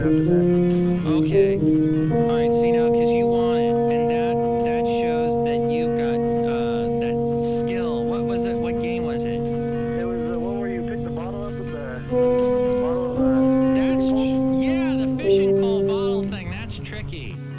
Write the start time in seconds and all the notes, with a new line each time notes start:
0.00 D#3
0.24 F3
1.03 D#3
1.32 G3
1.57 D#3
2.10 A#3
12.10 B3
13.16 C4
15.22 G3